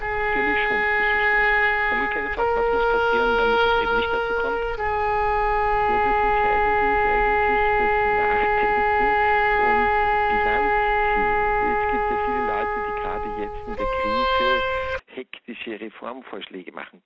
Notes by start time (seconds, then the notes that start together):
0.00 G#4
2.37 A#4
4.78 G#4
13.78 C5